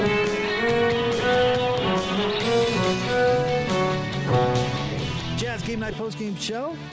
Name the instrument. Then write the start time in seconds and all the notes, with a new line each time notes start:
double bass
0.00 G#3
0.57 A#3
1.21 B3
1.84 F#3
2.15 G#3
2.43 A#3
2.75 F#3
3.06 B3
3.67 F#3
4.29 B2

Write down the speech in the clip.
Jazz Game Night Post Game Show.